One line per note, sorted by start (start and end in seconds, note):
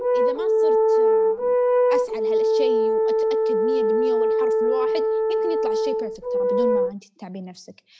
0.00 0.34 B4
0.35 1.38 A4
1.38 2.07 B4
2.08 6.21 A4
6.22 6.91 B4